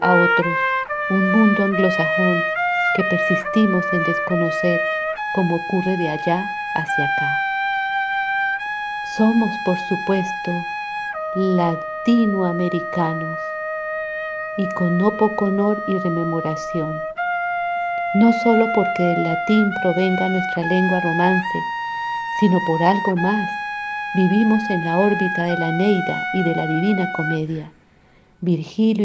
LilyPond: \new Staff \with { instrumentName = "trumpet" } { \time 4/4 \tempo 4 = 70 ais'8 c''8 d''4 dis''4 f''8 dis''8 | d''4 dis''4 gis''2 | g''2 gis''2~ | gis''4 dis''2.~ |
dis''1 | f''2. fis''4 | gis''4 ais''2 gis''4~ | gis''4.~ gis''16 fis''2~ fis''16 | }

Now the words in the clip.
a otros, un mundo anglosajón que persistimos en desconocer como ocurre de allá hacia acá. Somos, por supuesto, latinoamericanos y con no poco honor y rememoración, no solo porque del latín provenga nuestra lengua romance, sino por algo más. Vivimos en la órbita de la Neida y de la Divina Comedia Virgilio